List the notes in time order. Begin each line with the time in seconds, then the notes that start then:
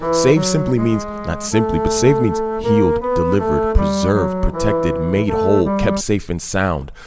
0.00 E3
0.34 F#3
0.77 G#3
1.51 A3
2.62 A#3
3.00 B3
3.38 A3
3.75 G3
4.12 F#3
4.52 E3
5.26 A3
5.64 G3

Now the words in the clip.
Saved simply means, not simply, but saved means healed, delivered, preserved, protected, made whole, kept safe and sound.